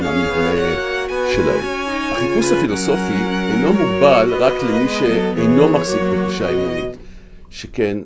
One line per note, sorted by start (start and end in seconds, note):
0.00 0.28 C#4
0.00 0.57 G#4
0.00 1.08 C#5
0.00 0.53 F5
0.28 0.55 B3
0.56 1.09 A#3
0.56 1.87 F#4
0.56 1.08 F#5
1.08 1.34 B3
1.08 1.62 B4
1.08 2.67 G#5
1.34 1.61 G#3
1.62 2.15 C#4
1.62 2.41 C#5
1.87 2.13 D#4
2.15 2.69 C#3
2.15 2.67 F4
2.41 2.67 B4
2.67 4.28 F#3
2.67 3.74 C#4
2.67 4.28 A#4
2.67 3.73 F#5
3.73 4.81 F#4
3.73 4.26 C#5
4.28 4.55 B3
4.28 5.08 B4
4.28 5.34 D#5
4.55 4.80 A#3
4.80 5.07 G#3
4.80 5.84 B3
5.08 5.34 F#3
5.08 5.36 A4
5.34 5.86 E3
5.34 5.86 G#4
5.34 6.40 C#5
5.84 6.39 F#3
5.84 6.37 A#3
5.84 6.93 F#4
6.39 6.95 B2
6.39 6.92 F#3
6.39 6.93 D#5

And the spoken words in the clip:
מהמבנה שלהם. החיפוש הפילוסופי אינו מוגבל רק למי שאינו מחזיק בגישה אמונית. שכן